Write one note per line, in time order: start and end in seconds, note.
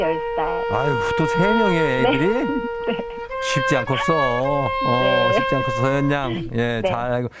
0.00 3.28 A#4
3.29 3.85 C5
3.85 4.43 C#5
4.43 6.15 C5